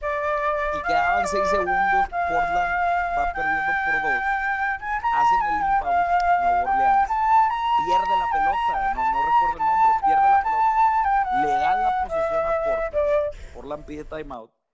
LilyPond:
\new Staff \with { instrumentName = "flute" } { \time 4/4 \tempo 4 = 144 d''2 f''4 d''4 | g''4 f''2. | g''2.~ g''8 gis''8 | ais''4 gis''8 g''8 f''2 |
g''4 a''4 ais''2 | g''8 ais''8 g''8 a''8 ais''4 a''4 | g''4 a''4. g''8 fis''4~ | fis''4 e''2 d''4 | }